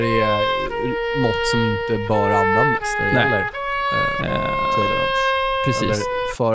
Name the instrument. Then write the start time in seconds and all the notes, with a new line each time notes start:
oboe
0.00 C5
0.69 A#4
2.12 A4
2.80 G#4
3.53 C#5
4.26 C5
5.98 B4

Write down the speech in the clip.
är mått som inte bör användas när det Nej. gäller eh, Eh, tail events. precis. Eller för